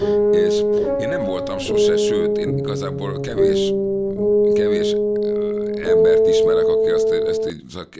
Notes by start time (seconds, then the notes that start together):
0.00 G#3
0.83 C#4
1.67 G#3
2.46 C#3
3.35 G3
4.16 G#3
5.84 A3